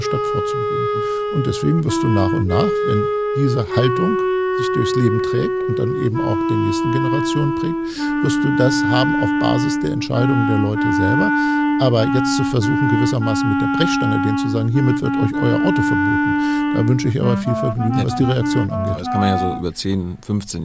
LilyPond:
\new Staff \with { instrumentName = "clarinet" } { \time 4/4 \tempo 4 = 98 gis'2. e'4 | gis'2 fis'2~ | fis'2 e'2~ | e'4 d'2.~ |
d'8 cis'4 d'2 cis'8~ | cis'8 d'4 cis'2~ cis'8 | d'8 cis'8 d'2. | g8 a8 b16 c'16 b16 c'16 d'8 a8 b4 | }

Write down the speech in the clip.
Stadt fortzubewegen. Und deswegen wirst du nach und nach, wenn diese Haltung sich durchs Leben trägt und dann eben auch die nächste Generation prägt, wirst du das haben auf Basis der Entscheidungen der Leute selber. Aber jetzt zu versuchen, gewissermaßen mit der Brechstange denen zu sagen, hiermit wird euch euer Auto verboten, da wünsche ich aber viel Vergnügen, Ja, was die Reaktion angeht. Das kann man ja so über 10, 15